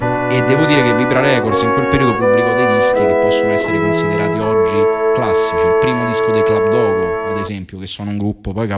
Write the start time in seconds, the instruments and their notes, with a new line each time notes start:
0.00 tuba B2, trombone D4, horn F#4, trumpet B4
0.72 tuba B3
1.47 tuba A#3, trombone C#4, trumpet C#5
2.17 trombone B3, tuba B3, trumpet D5
2.92 tuba G#3, horn E4, trumpet E5
3.65 tuba E3, trombone E4, horn G#4
4.39 tuba A3, horn A4, trumpet C#5